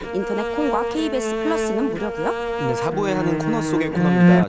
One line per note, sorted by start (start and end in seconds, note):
0.03 0.97 A#3
0.97 1.95 A3
1.98 2.92 A#3
2.92 3.90 D#3
3.95 4.44 F3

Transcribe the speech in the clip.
인터넷 콩과 KBS 플러스는 무료고요. 네, 4부에 하는 코너 속의 코너입니다.